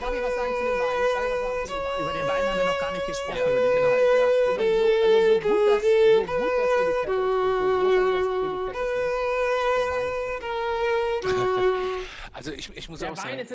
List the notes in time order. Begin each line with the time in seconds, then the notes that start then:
0.00 B4
1.68 C#5
3.34 B4
4.58 A4
5.42 G#4
5.82 A4
6.27 B4
7.06 F#4
8.73 B4
10.41 A#4
11.22 F#4